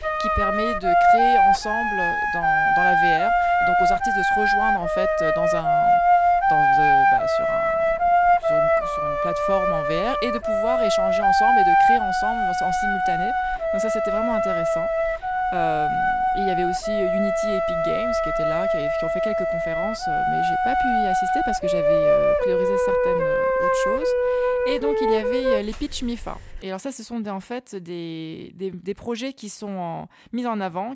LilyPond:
\new Staff \with { instrumentName = "flute" } { \time 4/4 \tempo 4 = 75 dis''4 f''8 g''8 gis''4 g''4 | f''4 g''4 dis''4 f''4 | g''4 e''4 f''8 e''8 d''4~ | d''4 e''4 g''4 fis''4~ |
fis''4 e''2 fis''4~ | fis''4 e''2.~ | e''4 fis''2 d''4 | b'4 c''4 b'4 a'8 b'16 c''16 | }